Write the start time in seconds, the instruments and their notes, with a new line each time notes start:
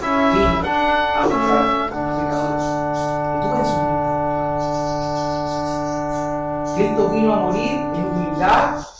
0.00 double bass C#4, trombone E4, flute A4, oboe E5
0.60 double bass D4, trombone D4, oboe F#5
1.27 double bass A3, trombone C#4, oboe E5
1.91 double bass D3, trombone D4, oboe F#5